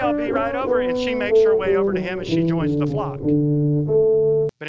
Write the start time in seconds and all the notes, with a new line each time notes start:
0.00 D4
0.32 C#4
0.66 B3
1.28 A3
1.64 G3
1.91 F#3
2.28 E3
2.59 D3
2.87 C#3
3.22 D3
3.87 A3